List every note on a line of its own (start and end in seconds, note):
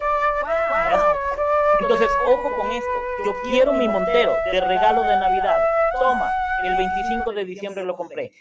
0.00 0.44 D5
0.47 0.92 E5
0.92 1.13 D5
1.13 1.36 C#5
1.36 1.81 D5
1.81 2.26 C#5
2.26 3.63 B4
3.63 4.54 E5
4.56 5.46 F#5
5.46 5.90 E5
5.90 7.27 F#5